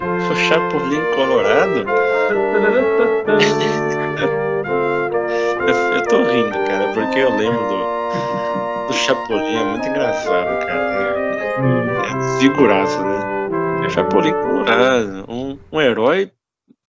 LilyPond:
<<
  \new Staff \with { instrumentName = "trumpet" } { \time 4/4 \tempo 4 = 129 c''2 d''4 e''4 | f''4 e''2 d''4~ | d''2 f''4 d''4 | f''4 d''4 g''4 a''4 |
ais''1 | g''4 gis''8 g''8 f''2 | dis''4 d''4 c''2 | b'4 c''4 a'4 b'4 | }
  \new Staff \with { instrumentName = "horn" } { \time 4/4 a'2 ais'2 | c''4 ais'4 a'4 fis'4~ | fis'4 g'4 f'2~ | f'2 ais'4 c''4 |
d''1 | ais'4 dis''2 d''4~ | d''8 c''4 b'8 g'4 a'4 | g'2 a'4. g'8 | }
  \new Staff \with { instrumentName = "trombone" } { \time 4/4 f'2. g'4 | f'8 dis'8 d'4 cis'4 a4~ | a4 ais4 c'4 ais4 | c'4 ais4 d'4 dis'4 |
f'1 | dis'8 f'8 dis'4 f'8 g'8 gis'8 g'8~ | g'8 gis'4 g'16 f'16 e'4 d'4~ | d'4 e'4 d'2 | }
  \new Staff \with { instrumentName = "tuba" } { \time 4/4 f2 ais4 a8 g8 | a4 g4 a4 d4~ | d4 g4 a4 ais4 | a4 ais4 g4 c'4 |
ais1 | dis'8 d'8 c'8 ais8 a8 b8 c'8 b8 | c'8 gis8 f8 g8 c4 fis4 | g4 e4 fis4 g4 | }
>>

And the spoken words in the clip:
O Chapolin Colorado? Eu tô rindo, cara, porque eu lembro do, do Chapolin, é muito engraçado, cara. É, Sim. é figuraça, né? É, Chapolin Colorado, um, um herói